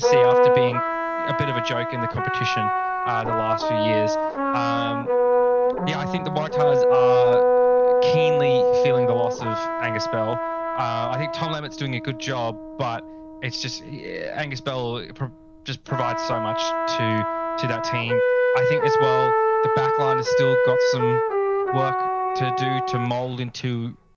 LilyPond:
\new Staff \with { instrumentName = "trombone" } { \time 4/4 \tempo 4 = 83 b4 e'2 fis'4~ | fis'8 e'8 dis'4 cis'4 b4 | fis4 b2.~ | b4 e'2. |
dis'1~ | dis'2 e'2~ | e'4 b'4 a'2 | b'4 a'8 g'8 fis'2 | }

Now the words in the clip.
see after being a bit of a joke in the competition uh, the last few years. Um, yeah, I think the Waratahs are keenly feeling the loss of Angus Bell. Uh, I think Tom Lammett's doing a good job, but it's just Angus Bell pro- just provides so much to to that team. I think as well the backline has still got some work to do to mold into